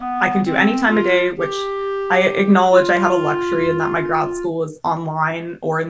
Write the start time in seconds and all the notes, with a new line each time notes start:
0.00 B3
0.44 C4
0.87 F4
1.37 G4
2.69 F4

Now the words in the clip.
I can do any time of day, which I acknowledge I had a luxury in that my grad school was online or in